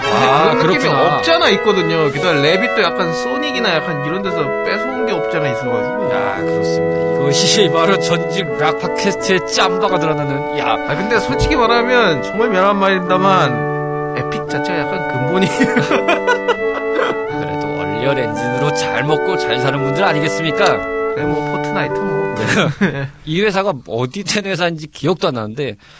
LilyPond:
<<
  \new Staff \with { instrumentName = "trumpet" } { \time 4/4 \tempo 4 = 85 cis''4 dis''4 e''4 fis''8 e''8 | dis''2 e''4 fis''4~ | fis''8 e''2.~ e''8~ | e''2 fis''2~ |
fis''8 e''4. d''2~ | d''8 fis''2 e''4.~ | e''8 fis''4. g''4 fis''4 | e''2 fis''4 b'4 | }
  \new Staff \with { instrumentName = "horn" } { \time 4/4 gis'8 ais'8 b'2 cis''4 | b'2. cis''4 | b'4 gis'2. | a'2.~ a'8 b'8~ |
b'4. a'2~ a'8~ | a'4. b'2 a'8~ | a'2 b'4 fis'4 | b'4 a'2 g'4 | }
  \new Staff \with { instrumentName = "trombone" } { \time 4/4 e'4 fis'4 gis'4 fis'4~ | fis'2 e'2 | dis'4 b2. | cis'8 d'8 e'8 cis'8 d'2~ |
d'4. cis'4 fis'4.~ | fis'8 d'2. cis'8~ | cis'8 d'2.~ d'8~ | d'4 cis'4 d'2 | }
  \new Staff \with { instrumentName = "tuba" } { \time 4/4 cis'4 b4 ais8 gis8 ais4 | b4 fis4 gis4 a4 | b4 e2. | a8 b8 cis'8 a8 d'4 cis'8 b8 |
a8 g4 a4 d4.~ | d8 d'8 cis'8 b8 a8 g4 a8~ | a8 d4 d'8 b4 a4 | g4 a4 d4 g4 | }
>>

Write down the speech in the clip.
사실 아 그런 느낌이 그렇구나. 없잖아 있거든요. 게다가 레빗도 약간 소닉이나 약간 이런 데서 뺏어온 게 없잖아 있어가지고. 아 그렇습니다. 이것이 바로 전직 락 팟캐스트의 짬바가 드러나는 야 아 근데 솔직히 말하면 정말 미안한 말입니다만 에픽 자체가 약간 근본이 그래도 언리얼 엔진으로 잘 먹고 잘 사는 분들 아니겠습니까? 그래 뭐 포트나이트 뭐. 이 회사가 어디 된 회사인지 기억도 안 나는데